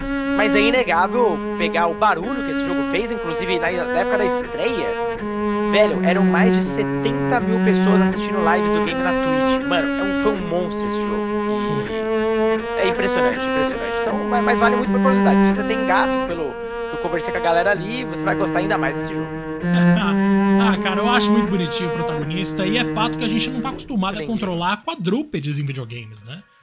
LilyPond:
\new Staff \with { instrumentName = "cello" } { \time 4/4 \tempo 4 = 81 cis'4 gis2 cis'4 | ais4 b4 ais4 gis4 | fis4 cis4 fis4 gis4 | c'4 cis'4 gis2 |
a4 ais8 b8 c'8 ais8 gis4 | g4 c'4 ais2 | dis2~ dis8 f8 g4 | gis4 ais4 dis2 | }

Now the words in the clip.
Mas é inegável pegar o barulho que esse jogo fez, inclusive na, na época da estreia. Velho, eram mais de 70 mil pessoas assistindo lives do game na Twitch. Mano, é um, foi um monstro esse jogo. E Foi. é impressionante, impressionante. Então, mas, mas vale muito por curiosidade. Se você tem gato, pelo que eu conversei com a galera ali, você vai gostar ainda mais desse jogo. ah, cara, eu acho muito bonitinho o protagonista e é fato que a gente não tá acostumado a Lindinho. controlar quadrúpedes em videogames, né?